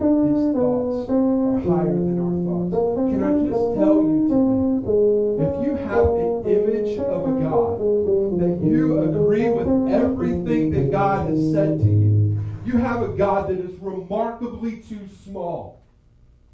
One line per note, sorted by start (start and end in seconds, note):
0.00 0.54 D4
0.54 1.07 B3
1.08 1.62 C4
1.64 2.71 F3
2.72 2.95 A#3
2.95 3.21 C4
3.21 3.48 D4
3.50 3.75 A#3
3.75 4.29 D#4
4.29 4.83 C4
4.86 5.37 G#3
5.37 5.91 C#4
5.92 6.43 A#3
6.43 6.96 G#3
6.97 7.23 C#4
7.23 7.50 C4
7.51 7.78 A#3
7.78 8.05 G#3
8.06 8.31 G3
8.31 8.57 F3
8.61 9.13 D#3
9.13 9.39 G#3
9.39 9.64 A#3
9.64 10.18 C4
10.20 10.45 F3
10.45 10.72 D#3
10.75 11.23 C#3
11.23 11.77 D#3
11.80 12.34 G#2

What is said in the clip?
His thoughts are higher than our thoughts. Can I just tell you today, if you have an image of a God that you agree with everything that God has said to you, you have a God that is remarkably too small.